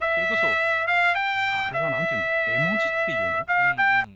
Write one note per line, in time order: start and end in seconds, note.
0.00 0.87 E5
0.87 1.14 F5
1.14 1.72 G5
1.73 3.46 E5
3.47 3.76 F5
3.77 4.04 G5